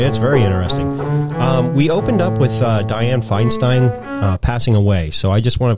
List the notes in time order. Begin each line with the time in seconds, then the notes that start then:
0.00 A2
0.34 B2
0.66 C#3
1.03 D3
1.32 E3
1.99 A2
3.37 A3
3.69 B3
4.04 C#4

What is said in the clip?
It's very interesting. Um, we opened up with uh, Dianne Feinstein uh, passing away, so I just want